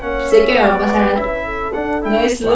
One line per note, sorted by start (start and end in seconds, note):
0.00 0.59 A#3
0.00 0.57 C#4
0.00 0.60 C#5
0.00 0.30 F#5
0.30 0.59 E5
0.60 1.16 B3
0.60 1.15 F#4
0.60 1.44 B4
0.60 1.15 D5
1.15 1.73 C#4
1.15 1.72 E4
1.15 1.72 E5
1.44 2.28 A4
1.72 2.01 D4
1.72 2.28 D4
1.72 2.01 F#5
2.01 2.28 E4
2.01 2.28 G5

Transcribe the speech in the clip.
sé que me va a pasar algo. No es Wow.